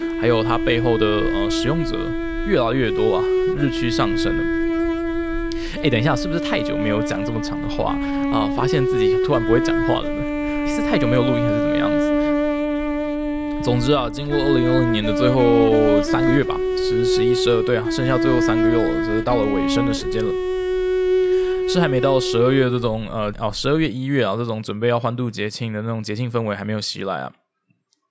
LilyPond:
\new Staff \with { instrumentName = "viola" } { \time 4/4 \tempo 4 = 84 e'1 | fis'4 e'2. | d'2. cis'4 | fis'4 e'4 d'2~ |
d'1 | e'4 d'8 cis'8 d'8 e'8 fis'4~ | fis'4 e'2 cis'4 | fis'1 | }